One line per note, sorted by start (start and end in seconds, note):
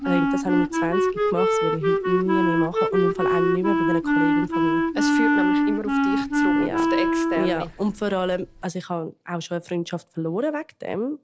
0.00 0.44 C#4
0.44 0.66 D4
0.69 0.89 E4
0.89 1.11 F#4
1.13 1.33 G#4
1.33 1.78 A4
1.80 2.00 G4
2.00 2.23 F#4
2.24 2.69 E4
2.72 2.90 A4
2.90 3.13 G4
3.15 3.59 F#4
3.59 4.02 E4
4.02 4.46 D4
4.48 4.92 E4
4.92 5.82 D4
5.82 6.27 C#4
6.27 6.70 D4
6.70 7.59 E4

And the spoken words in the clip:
Also, Das habe ich mit 20 gemacht. Das würde ich heute nie mehr machen. Und im Fall auch nicht mehr bei einer Kollegin von mir. es führt nämlich immer auf dich zurück, Ja. auf den externen. Ja, und vor allem, also ich habe auch schon eine Freundschaft verloren wegen dem.